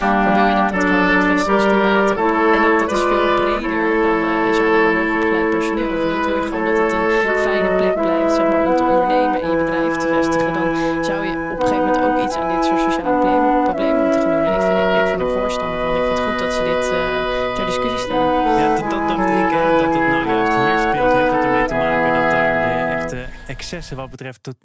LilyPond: <<
  \new Staff \with { instrumentName = "flute" } { \time 4/4 \tempo 4 = 83 g'4 d''2 cis''4 | d''4 cis''2. | b'4 cis''4 dis''4 e''4 | fis''4 gis''2. |
fis''4 gis''4 fis''4 e''4~ | e''4 dis''2.~ | dis''4 fis''4 gis''2 | fis''2 e''2 | }
  \new Staff \with { instrumentName = "oboe" } { \time 4/4 d'4 a'4 ais'4 a'4 | b'4 a'2. | b'4 a'2 b'4~ | b'1~ |
b'1 | ais'4 b'2.~ | b'2~ b'8 a'8 b'8 gis'8 | cis''4 b'8 a'8 gis'2 | }
  \new Staff \with { instrumentName = "clarinet" } { \time 4/4 ais4 d'4 g'4 e'4 | f'4 e'2.~ | e'2 fis'4 e'4~ | e'8 dis'8 e'2. |
dis'4 e'4 d'4 e'4 | fis'1~ | fis'4 dis'4 e'2~ | e'4 dis'4 b2 | }
  \new Staff \with { instrumentName = "bassoon" } { \time 4/4 g4 fis4 g4 a4 | gis4 a2. | gis4 a4 gis8 fis8 gis4 | b4 e2. |
b4 e'4 b4 cis'4 | fis4 b,2.~ | b,4 b8 a8 gis8 fis8 e4 | a4 b4 e2 | }
>>